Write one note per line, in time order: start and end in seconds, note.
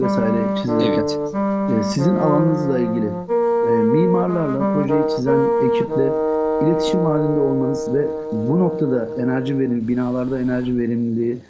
0.00 0.65 G3
0.65 1.30 D3
1.32 1.97 G3
1.97 3.27 F3
3.27 4.25 A#3
4.26 4.58 G#3
4.58 4.86 G3
4.86 5.19 D#3
5.25 5.87 A#3
5.87 9.78 D#3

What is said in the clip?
vesaire çizilirken evet. E, sizin alanınızla ilgili e, mimarlarla projeyi çizen ekiple iletişim halinde olmanız ve bu noktada enerji verimi, binalarda enerji verimliliği,